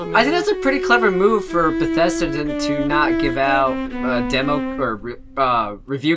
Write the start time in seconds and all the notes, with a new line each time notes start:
0.00 G#4
0.49 F#4
1.47 E4
2.47 D4
2.90 E4
3.43 D4
3.65 C4
3.90 B3
4.40 C4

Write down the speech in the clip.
amazing. I think that's a pretty clever move for Bethesda to, to not give out uh, demo or re- uh, review